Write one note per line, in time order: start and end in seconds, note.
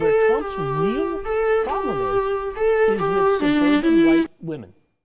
0.00 0.40 A4
0.40 1.24 G4
1.24 1.67 A4
1.69 2.54 G4
2.56 2.98 A4
2.98 3.39 G4
3.39 3.82 D4
3.82 4.25 E4